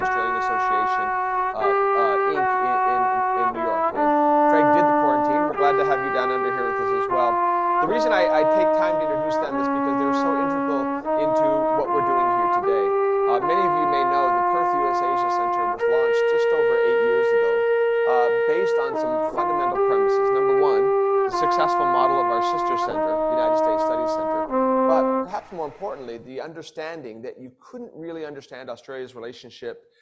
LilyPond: \new Staff \with { instrumentName = "trombone" } { \time 4/4 \tempo 4 = 76 fis'2 g'4 fis'4~ | fis'8 e'8 d'2 g'4~ | g'4 f'4 dis'2 | cis'2 dis'4 f'4 |
g'4 f'2. | ais'1 | dis'8 f'8 g'2 f'4~ | f'4 dis'2 c'4 | }